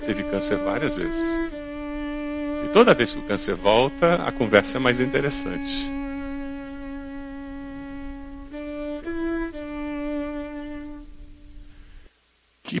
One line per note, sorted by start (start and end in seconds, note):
0.00 1.00 D4
1.00 1.50 E4
1.50 3.54 D4
3.57 8.51 C#4
8.51 9.02 D4
9.04 9.52 E4
9.52 11.04 D4